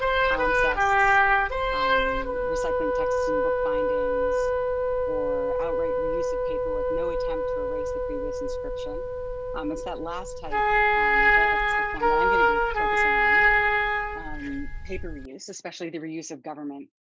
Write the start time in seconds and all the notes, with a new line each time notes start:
0.00 C5
0.38 B4
0.75 G4
1.50 C5
2.25 B4
10.50 G#4
12.00 A#4
12.74 G#4